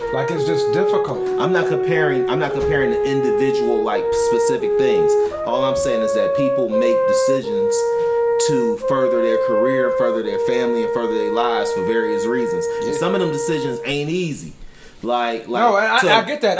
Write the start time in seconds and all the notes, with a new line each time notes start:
0.00 A#4
0.35 G#4
1.06 F#4
2.47 G#4
3.91 A#4
4.59 G#4
5.31 D#5
5.49 C#5
6.70 C5
7.43 A#4
8.80 C5
10.23 A#4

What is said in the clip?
Like it's just difficult. I'm not comparing. I'm not comparing the individual like specific things. All I'm saying is that people make decisions to further their career, further their family, and further their lives for various reasons. And some of them decisions ain't easy. Like, like No, I, to- I get that.